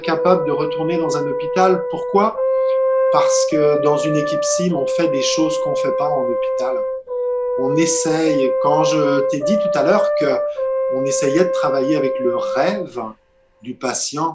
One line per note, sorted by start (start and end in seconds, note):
0.00 2.34 B4
2.34 3.50 C5
3.50 4.68 D5
4.70 7.05 C5
7.07 8.24 B4
8.24 9.40 C5
9.40 10.56 D5
10.56 12.91 C5